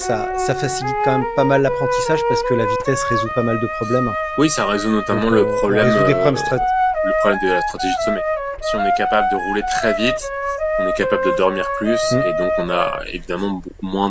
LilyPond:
\new Staff \with { instrumentName = "flute" } { \time 4/4 \tempo 4 = 147 fis'2 gis'4 ais'4 | b'4 ais'4 b'4 cis''4 | dis''1~ | dis''4 b'4 dis''4 e''8 gis''8 |
fis''4 dis''4 gis''4 fis''8 e''8 | dis''8 cis''8 dis''8 f''8 fis''4 gis''8 fis''8 | e''8 dis''8 cis''4 dis''4 c''4 | cis''4 dis''2 cis''4 | }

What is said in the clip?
ça, ça facilite quand même pas mal l'apprentissage parce que la vitesse résout pas mal de problèmes. Oui, ça résout notamment Donc, le on- on problème, résout des euh, problèmes le problème de la stratégie de sommeil. Si on est capable de rouler très vite, on est capable de dormir plus, Mm. et donc on a évidemment beaucoup moins